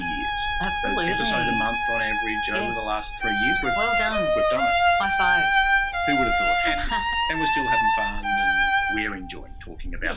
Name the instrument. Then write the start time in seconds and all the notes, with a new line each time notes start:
violin
0.00 G#5
3.19 G5
3.64 F5
4.12 D#5
4.58 F5
5.03 G5
5.92 F5
6.88 A#5
7.33 A5
8.22 G5